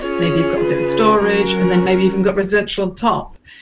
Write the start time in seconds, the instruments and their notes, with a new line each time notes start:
0.00 cello C#4, viola F4, violin G#4 C#5
0.60 cello C#3, violin B4
1.16 cello F#3, viola C#4, violin F#4 A#4